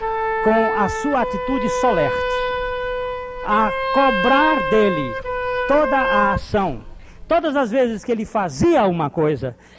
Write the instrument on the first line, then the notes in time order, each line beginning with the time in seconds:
oboe
0.00 A4
1.18 B4
3.49 C5
5.24 B4
5.81 C5